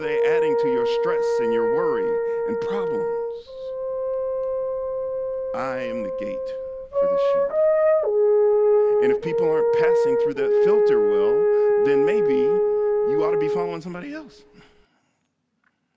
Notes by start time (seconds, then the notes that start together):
0.00 A#4
3.46 C5
6.92 C#5
7.49 D#5
8.03 G#4
9.22 A#4
10.35 G#4